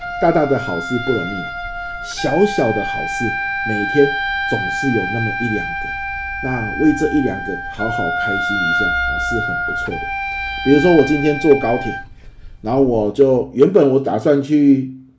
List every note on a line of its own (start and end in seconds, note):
0.00 2.14 F5
2.16 7.78 G5
7.78 9.90 F5
9.90 12.04 G5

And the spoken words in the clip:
大大的好事不容易嘛。小小的好事，每天总是有那么一两个，那为这一两个好好开心一下啊，是很不错的。比如说我今天坐高铁，然后我就原本我打算去